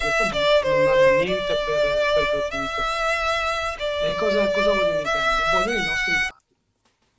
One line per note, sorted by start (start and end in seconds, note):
0.00 0.32 E5
0.32 0.62 D5
0.62 1.25 C5
1.27 2.50 D5
2.50 3.77 E5
3.79 5.04 D5
5.04 5.67 E5
5.67 6.30 F#5